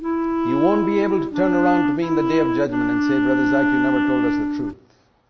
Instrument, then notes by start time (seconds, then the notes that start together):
clarinet
0.00 E4
1.31 D4
1.98 E4
2.69 D4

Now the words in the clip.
You won't be able to turn around to me in the day of judgment and say, Brother Zac, you never told us the truth.